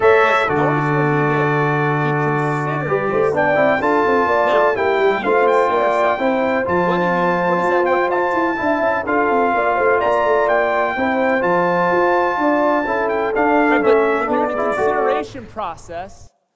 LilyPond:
<<
  \new Staff \with { instrumentName = "trumpet" } { \time 4/4 \tempo 4 = 126 e''4 d''2.~ | d''2. g''4 | a''2 g''4 f''8 g''8~ | g''2 a''2~ |
a''8 g''8 a''2 f''4~ | f''4 ais''4 g''2 | a''2.~ a''8 g''8 | f''4 e''4 d''2 | }
  \new Staff \with { instrumentName = "horn" } { \time 4/4 cis''4 a'2.~ | a'2 b'8 c''8 d''4 | a'4 d''4 g'4 c''4 | d''4 c''2.~ |
c''2 e''4 a'4 | d''8 c''8 d''2 c''4~ | c''2 d''4 a'4~ | a'2~ a'8 gis'8 a'4 | }
  \new Staff \with { instrumentName = "trombone" } { \time 4/4 a'4 fis'2.~ | fis'2 g'4 d'8 e'8 | f'2 e'4 f'4~ | f'4 e'4 f'2~ |
f'2 e'4 f'4~ | f'2. e'4 | f'2. e'4 | d'4 cis'4 d'8 e'8 fis'4 | }
  \new Staff \with { instrumentName = "tuba" } { \time 4/4 a4 d2.~ | d2 g8 a8 b8 c'8 | d'8 c'8 ais8 a8 ais8 g8 a4 | ais4 c'4 f2 |
f'4. e'8 d'8 cis'8 d'8 c'8 | ais8 a8 ais8 a8 ais4 c'4 | f4 f'4 d'4 cis'4 | d'4 a4 b4 a4 | }
>>